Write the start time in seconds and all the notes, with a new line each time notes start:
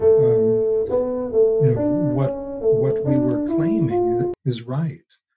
0.00 A3
0.89 B3
1.32 A3
1.76 D4
2.18 C#4
2.61 A3
3.05 D4
3.48 E4
3.90 F4